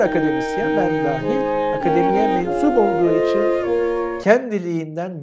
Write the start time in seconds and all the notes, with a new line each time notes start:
0.00 D#4 A#4 G5
0.60 D#3
1.19 G#3 C5 G#5
1.80 A#3 C#4 A#4 G5
2.11 C4 D#4
2.41 C#4 F4 G#4 F5
2.73 A#4
3.03 A3 C5 D#5
3.62 A#3 A#4 C#5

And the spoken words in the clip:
akademisyen ben dahil akademiye mensup olduğu için kendiliğinden